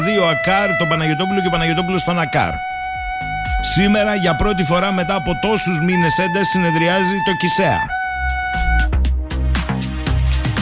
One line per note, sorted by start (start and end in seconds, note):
0.00 0.98 E5
1.01 5.90 F#5
5.90 7.86 A5
7.88 8.87 F#5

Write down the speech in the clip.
δει ο Ακάρ τον Παναγιωτόπουλο και ο Παναγιωτόπουλο στον Ακάρ. Σήμερα για πρώτη φορά μετά από τόσους μήνες έντασης συνεδριάζει το ΚΙΣΕΑ.